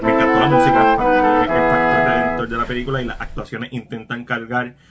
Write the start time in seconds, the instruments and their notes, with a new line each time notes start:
0.00 bassoon C4, clarinet E4, oboe A4, flute E5
0.26 flute F#5
0.47 bassoon B3, oboe B4, flute G5
0.72 bassoon A3, oboe C5
0.96 bassoon B3, clarinet D#4, oboe B4, flute F#5
1.22 oboe A4
1.45 bassoon E3, clarinet B3, oboe G#4, flute E5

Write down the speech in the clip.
Me encantó la música. Para mí es el factor redentor de la película y las actuaciones intentan cargar